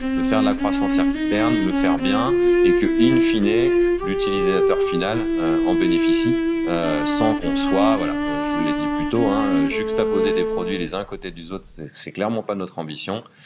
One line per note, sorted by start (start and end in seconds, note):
0.00 0.57 C4
0.58 1.14 C#4
1.14 1.69 D#4
1.69 1.98 C#4
1.98 2.25 C4
2.25 2.82 F4
2.83 3.40 E4
3.43 3.99 F4
3.99 5.12 G4
5.12 6.82 E4
6.82 7.39 D4
7.43 7.98 C#4
7.98 9.12 D4
9.15 9.70 C#4
9.70 10.85 A3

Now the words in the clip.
de faire de la croissance externe, le faire bien, et que, in fine, l'utilisateur final euh, en bénéficie. Sans qu'on soit, voilà, je vous l'ai dit plus tôt, hein, juxtaposer des produits les uns côté des autres, c'est clairement pas notre ambition.